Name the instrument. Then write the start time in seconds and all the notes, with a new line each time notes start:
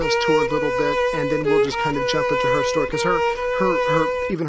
violin
0.01 A#4
0.47 B4
1.43 G#4
1.71 A#4
1.93 B4
2.91 A#4
3.35 B4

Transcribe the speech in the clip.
us to her a little bit, and then we'll just kind of jump into her story because her, her, her, even